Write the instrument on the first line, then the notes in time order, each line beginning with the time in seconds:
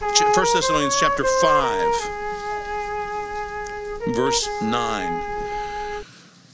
flute
0.01 G#4
0.40 A#4
0.60 C5
0.78 C#5
1.22 C5
1.61 A#4
1.99 G#4
3.99 A#4
4.41 G#4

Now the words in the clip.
1 Thessalonians chapter 5, verse 9.